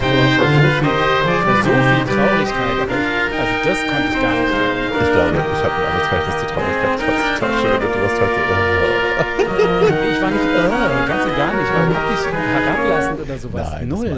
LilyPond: <<
  \new Staff \with { instrumentName = "oboe" } { \time 4/4 \tempo 4 = 146 g''4 f''4 dis''4 d''4 | c''4 d''4 dis''4 f''4 | g''2. f''4~ | f''8 dis''2.~ dis''8~ |
dis''4 g''4 f''8 dis''8 d''4~ | d''2. dis''4 | fis''4 f''4 fis''8 f''8 dis''4 | cis''4 dis''8. cis''16 b'4 cis''4 | }
  \new Staff \with { instrumentName = "oboe" } { \time 4/4 c''4. b'8 c''4. b'8 | g'4 b'4 c''4 ais'4~ | ais'2 c''2 | ais'4 g'2. |
gis'4 ais'4 c''4 ais'4~ | ais'1~ | ais'4 b'4 ais'8 gis'8 fis'8 gis'8 | ais'2 gis'4. fis'8 | }
  \new Staff \with { instrumentName = "cello" } { \time 4/4 dis'4 f'4 g'4 gis'8 g'16 f'16 | dis'4 g'2 f'4 | dis'1 | d'4 ais2. |
c'4 dis'8 d'8 c'4 f'4~ | f'2. ais4 | dis'2 cis'4 dis'8 e'8 | fis'4 g'4 dis'4 cis'4 | }
  \new Staff \with { instrumentName = "double bass" } { \time 4/4 c4 d4 dis4 f8 g8 | c4 g4 c'4 d'4 | dis'4. d'8 c'8 ais8 gis4 | ais4 dis2. |
gis4 dis'4 a4 ais4~ | ais2. fis8 f8 | dis4 gis4 ais4 b4 | fis8 e8 dis4 gis4 ais4 | }
>>